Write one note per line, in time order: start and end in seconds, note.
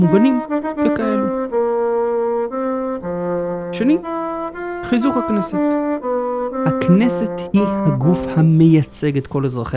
0.00 0.49 D#4
0.49 0.61 D4
0.62 0.74 D#4
0.75 0.99 D4
0.99 1.49 C4
1.50 2.49 A#3
2.49 2.99 C4
3.01 4.01 F3
4.01 4.51 E4
4.53 5.00 F4
5.00 5.50 E4
5.50 6.00 D4
6.00 6.50 B3
6.50 6.99 C4
6.99 7.49 F3
7.54 7.99 G3
7.99 8.49 C3